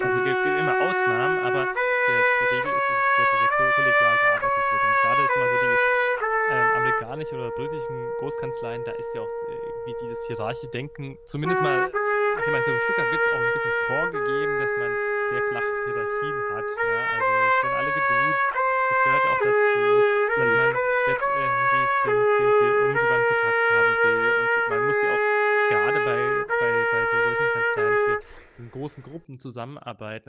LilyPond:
\new Staff \with { instrumentName = "trumpet" } { \time 4/4 \tempo 4 = 68 fis'2 b'4 cis''4 | d''4 cis''4 b'4 a'4 | ais'1~ | ais'4 fis'8 gis'8 ais'2 |
gis'2. ais'8 c''8 | cis''4 c''4 gis'4 ais'8 b'8 | cis''4 gis'4 ais'2 | gis'2 ais'4. gis'8 | }